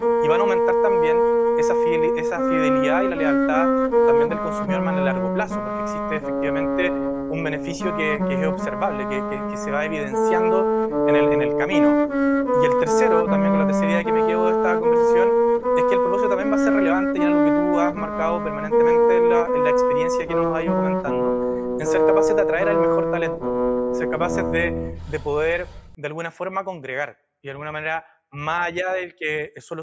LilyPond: \new Staff \with { instrumentName = "bassoon" } { \time 4/4 \tempo 4 = 77 ais2. c'4 | cis'8 c'8 ais8 gis8 fis4 gis4 | cis2 gis8 fis8 gis4~ | gis4 a4 d4 d'8 cis'8 |
b8 a8 g4 a4 ais4 | b4 cis'4 d'4 gis4 | ais4 b4 e8 fis8 b,4 | dis4 e4 b,4 e,4 | }